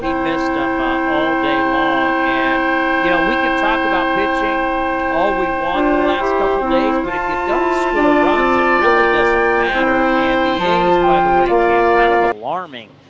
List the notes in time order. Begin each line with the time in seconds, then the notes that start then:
0.00 C4 E4 C5 G5
5.72 D4 F4
6.19 E4 G4
6.60 C4 E4
7.02 F4 A5
7.49 E4
7.94 D4 D5
8.36 C4
8.82 A#3 G5
9.67 C4 C5
9.73 E4
10.57 F3 F4 A5
11.02 G5
11.46 A#3 D5 F5